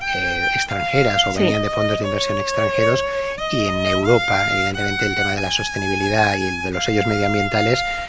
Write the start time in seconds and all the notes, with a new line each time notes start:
0.00 G5
0.68 F5
1.36 D#5
2.03 C#5
3.37 D#5
4.04 F5
4.74 F#5
5.36 G#5
6.73 F5